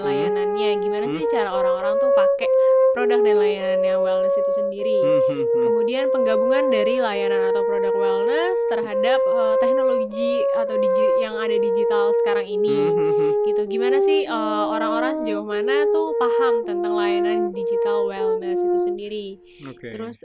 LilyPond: \new Staff \with { instrumentName = "horn" } { \time 4/4 \tempo 4 = 101 gis'2 ais'8 c''8 cis''4 | c''4 gis'4 cis''2 | c''4 ais'4 c''2 | ais'2. c''4~ |
c''4 cis''4 c''4 ais'4~ | ais'4 gis'2 g'4 | dis'2 gis'4 ais'4 | f'4. ais'4 a'8 f'4 | }